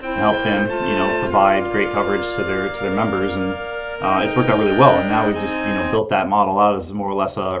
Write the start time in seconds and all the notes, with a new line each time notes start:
0.00 C4 E4 C5 G5
0.35 A#3
0.64 A3 F4 A5
1.30 D5 F5
1.37 A#3
2.70 A#4
4.00 D#4 D#5 G5
4.68 D4
5.30 C4 D#4 G#5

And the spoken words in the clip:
and help them, you know, provide great coverage to their to their members, and uh, it's worked out really well. And now we've just you know built that model out as more or less a